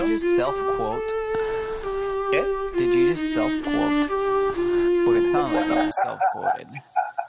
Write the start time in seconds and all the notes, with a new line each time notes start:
0.00 E4
0.21 F4
0.45 G4
0.91 A4
1.82 G4
2.73 F4
3.15 D#4
3.64 D4
4.08 G4
4.55 F4
5.45 D#4